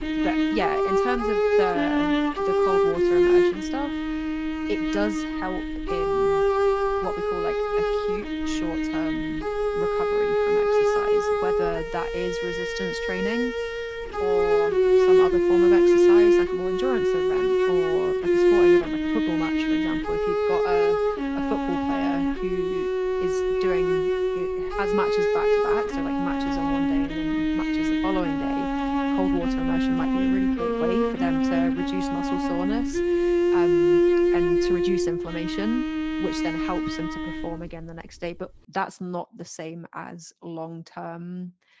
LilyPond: \new Staff \with { instrumentName = "viola" } { \time 4/4 \tempo 4 = 51 dis'8 g'8 gis'8 d'8 g'8 f'8 dis'4~ | dis'4 g'4 gis'4 dis'4 | gis'2 ais'2 | gis'8 fis'8 f'4 fis'4. f'8 |
dis'4 gis'4 cis'4 fis'4~ | fis'4 gis'4 cis'4 dis'4 | cis'4 c'4 ais8 c'8 cis'4 | f'2 dis'2 | }